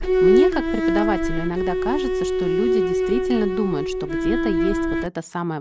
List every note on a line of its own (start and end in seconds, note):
0.03 0.51 F#4
0.51 1.53 E4
1.54 4.08 F#4
4.08 5.06 E4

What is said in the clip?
Мне, как преподавателю, иногда кажется, что люди действительно думают, что где-то есть вот эта самая